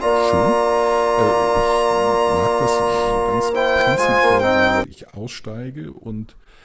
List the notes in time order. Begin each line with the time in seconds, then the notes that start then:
0.00 A#3 F4 D5 A#5
3.53 E4 C5 G5
3.97 G#3 F4 G#5
4.22 A#3
4.39 C4 D#4 G5
4.74 A#4